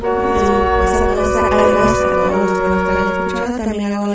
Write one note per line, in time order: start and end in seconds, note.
0.00 1.15 A#3
0.00 3.46 F#4
0.00 1.17 C#5
0.00 1.15 F#5
1.15 2.30 B3
1.15 2.31 B4
1.15 2.30 D5
2.30 3.45 F#3
2.30 3.46 A#4
2.30 3.45 C#5